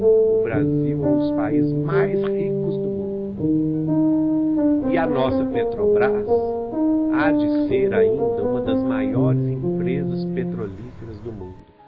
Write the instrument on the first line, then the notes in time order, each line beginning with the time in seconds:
tuba
0.00 A3
0.52 D3
1.02 D4
1.48 D3
1.90 G3
3.39 D#3
3.87 D#4
4.56 D4
4.82 C4
5.03 B3
5.28 C4
5.53 A#3
5.76 G#3
6.27 A#3
6.72 D#4
7.20 D4
7.69 G3
7.92 A3
8.18 A#3
8.41 B3
8.65 C4
9.14 C3
9.62 F3